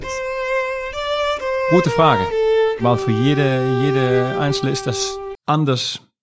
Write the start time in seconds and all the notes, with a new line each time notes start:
0.02 C5
0.92 D5
1.39 C5
1.85 A#4
2.30 A4
2.79 G4